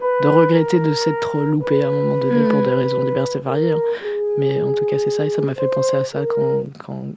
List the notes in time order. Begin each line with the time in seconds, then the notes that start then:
0.00 B4
0.53 A#4
1.60 B4
3.46 A#4
4.01 G#4
5.56 C5
6.13 A#4